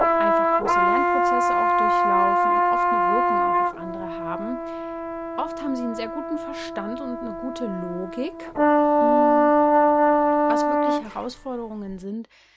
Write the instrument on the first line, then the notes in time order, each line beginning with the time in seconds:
trombone
0.00 E4
0.66 F4
3.73 E4
8.56 D4